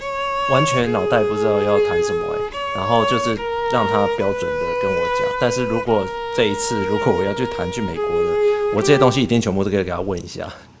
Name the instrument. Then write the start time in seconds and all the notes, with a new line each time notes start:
violin
0.00 C#5
0.84 G#4
2.52 C#5
3.37 A#4
4.19 B4
5.86 A#4
7.94 G#4
8.80 G4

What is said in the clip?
完全脑袋不知道要谈什么哎，然后就是让他标准的跟我讲。但是如果这一次如果我要去谈去美国的，我这些东西一定全部都可以给他问一下。